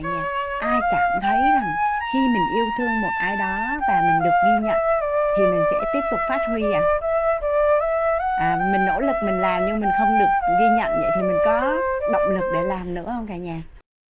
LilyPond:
\new Staff \with { instrumentName = "flute" } { \time 4/4 \tempo 4 = 150 cis''4. dis''8 f''4 g''4 | gis''4 ais''2 a''4~ | a''4. g''4 f''4 e''8~ | e''8 d''2 e''4.~ |
e''8 d''4 e''4 d''4 e''8~ | e''8 fis''4 g''4 e''4.~ | e''8 g''4. f''4 e''4 | d''4 c''4 d''4 c''4 | }